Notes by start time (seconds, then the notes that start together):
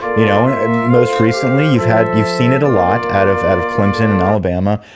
0.00 A#3 F4 A4 D5
0.46 A#4 E5
0.89 A3 C5 F5
1.32 G4
1.77 F3 A4 E5
2.63 A#3 F4 A#4 D5
3.92 A4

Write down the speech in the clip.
You know, most recently you've had you've seen it a lot out of out of Clemson and Alabama,